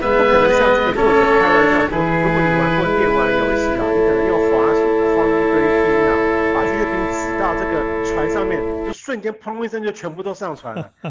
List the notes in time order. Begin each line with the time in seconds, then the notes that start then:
0.00 G#3 B3 B4 E5
0.48 D#5
0.95 A3 C#4 A4 C#5
1.41 D4
1.90 E3 E4 G#4 B4
2.83 G#3 B4
3.77 A3 A4 C#5